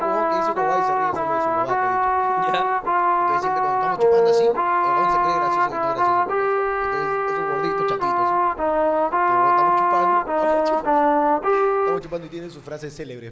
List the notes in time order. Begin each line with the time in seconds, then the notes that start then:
0.00 E4
0.56 F#4
1.15 E4
1.68 F#4
2.85 F4
3.42 F#4
3.97 A#3
4.56 F4
5.70 E4
5.97 F4
6.29 G4
7.99 F4
8.57 D#4
9.11 F4
10.26 D#4
10.84 D4
11.43 G4